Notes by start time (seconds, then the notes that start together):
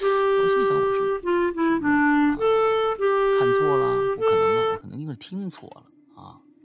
0.00 G4
1.22 F4
1.53 E4
1.80 D4
2.37 A4
2.98 G4
4.18 A4